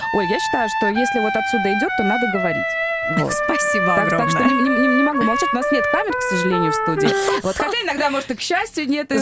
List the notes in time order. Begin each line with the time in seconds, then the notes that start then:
0.00 A5
0.95 G5
1.88 F#5
2.34 E5
3.28 D5
4.20 C#5
4.65 D5
5.13 C#5
5.60 D5
6.09 B4
6.51 A4
6.96 G4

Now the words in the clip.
Оль, я считаю, что если вот отсюда идет, то надо говорить. Вот. Спасибо так, огромное. Так что не, не, не могу молчать. У нас нет камер, к сожалению, в студии. Вот, хотя иногда, может, и к счастью, нет их.